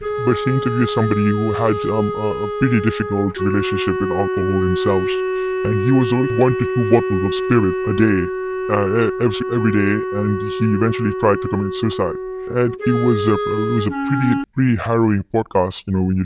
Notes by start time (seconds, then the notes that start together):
0.01 G#4
3.35 F#4
12.79 G#4
13.89 C#4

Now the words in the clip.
But he interviewed somebody who had um, a, a pretty difficult relationship with alcohol himself, and he was on one to two bottles of spirit a day, uh, every every day, and he eventually tried to commit suicide. And it was a it was a pretty pretty harrowing podcast, you know, when you